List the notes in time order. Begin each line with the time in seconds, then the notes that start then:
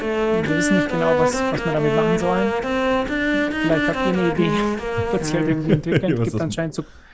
0.00 A3
0.47 D4
0.89 B3
1.32 C4
1.56 A#3
1.77 A3
2.19 A#3
2.62 C4
3.08 D4
3.51 D#4
3.73 D4
3.94 C4
4.14 A#3
4.36 G#3
4.78 A#3
5.20 D#3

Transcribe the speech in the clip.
Wir wissen nicht genau, was, was wir damit machen sollen. Vielleicht habt ihr eine Idee. Wird sich halt irgendwie entwickeln. es gibt anscheinend so,